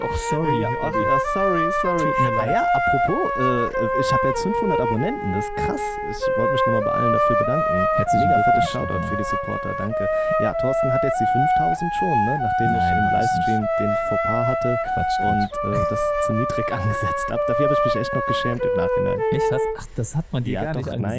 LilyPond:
\new Staff \with { instrumentName = "flute" } { \time 4/4 \tempo 4 = 97 ais'4. c''8 d''4 c''4 | f''4 cis''4 c''4 ais'4 | gis'2 c''4 d''4 | dis''4 f''4 cis''2 |
dis''4 e''4 fis''4 gis''4 | fis''2 e''2 | fis''4 d''2 cis''4 | d''4 cis''4 b'4 a'4 | }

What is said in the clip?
Oh, sorry. ja, ach, ja, sorry, sorry. Tut mir Ah leid. ja, apropos, äh, ich habe jetzt 500 Abonnenten. Das ist krass. Ich wollte mich nochmal bei allen dafür bedanken. Herzlichen Mega fettes Shoutout für die Supporter, danke. Ja, Thorsten hat jetzt die 5000 schon, ne? nachdem Nein, ich im Livestream den Fauxpas hatte Quatsch, Quatsch. und äh, das zu niedrig angesetzt habe. Dafür habe ich mich echt noch geschämt im Nachhinein. Echt? Hast, ach, das hat man dir Ja, gar nicht doch, angesehen.